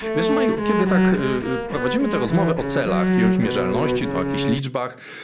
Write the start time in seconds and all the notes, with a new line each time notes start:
0.01 A3
0.58 G#3
0.86 F#3
1.15 G#3
1.41 A#3
1.75 B3
1.99 G#3
2.29 E3
2.59 C#3
2.85 F#3
3.44 B2
4.00 C#3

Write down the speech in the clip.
Wiesz, Maju, kiedy tak y, prowadzimy te rozmowy o celach i o ich mierzalności, o jakichś liczbach,